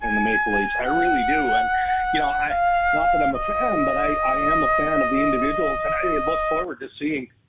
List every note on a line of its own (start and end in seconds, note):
0.00 0.83 G#5
0.83 2.49 F#5
2.49 3.33 F5
3.33 6.64 D#5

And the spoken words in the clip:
in the Maple Leafs. I really do. And, you know, I, not that I'm a fan, but I, I am a fan of the individuals, and I look forward to seeing,